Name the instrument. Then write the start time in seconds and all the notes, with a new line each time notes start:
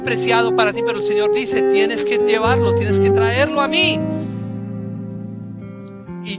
horn
0.00 F#4
0.74 A#4
0.95 G#4
1.43 G4
1.92 G#4
2.39 A#4
2.85 G4
3.32 D#4